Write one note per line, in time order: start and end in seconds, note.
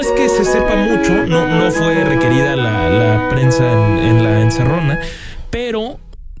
0.00 0.44 A#3
0.00 0.66 F#4
0.00 0.43 C#5
0.00 0.42 A#5
0.43 0.86 B3
0.43 0.85 D#5
0.43 1.28 G#5
0.66 0.86 D#4
0.86 1.28 C#4
0.86 1.28 E4
0.86 1.27 G#4
1.27 1.49 B3
1.27 1.73 D#4
1.27 5.08 B4
1.27 1.72 F#5
1.49 1.70 A3
1.72 1.93 G#3
1.72 2.58 E4
1.72 2.56 G#5
1.93 2.14 F#3
2.14 2.56 E3
2.56 3.41 B3
2.56 3.39 D#4
2.56 3.40 F#5
3.39 5.13 E3
3.39 5.08 E4
3.39 5.09 G#5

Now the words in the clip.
es que se sepa mucho, no, no fue requerida la, la prensa en, en la encerrona, pero